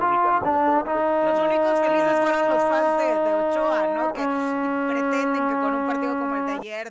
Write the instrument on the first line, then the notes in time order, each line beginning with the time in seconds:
trombone
0.00 F4
0.43 D4
0.86 D#4
4.15 C#4